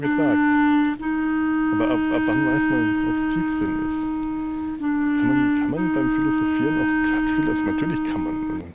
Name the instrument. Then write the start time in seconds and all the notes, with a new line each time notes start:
clarinet
0.00 D4
0.99 D#4
4.79 D4
5.74 D#4